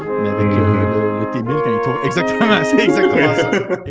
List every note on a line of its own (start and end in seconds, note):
0.00 1.44 G#3
0.00 1.45 C4
0.00 1.46 D#4
0.00 1.41 G#4
1.45 2.16 A#3
1.45 2.16 F4
1.45 2.15 A#4
1.45 2.17 C#5
2.15 2.85 C4
2.15 2.87 D#4
2.15 3.56 G#4
2.15 2.85 D#5
2.85 3.55 C#4
2.85 3.20 C#4
2.85 3.56 F5
3.20 3.55 D#4